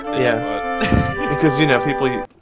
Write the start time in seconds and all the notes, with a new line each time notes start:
0.00 D4 A4 D5 F5
0.61 C4
1.12 B3 G4 G5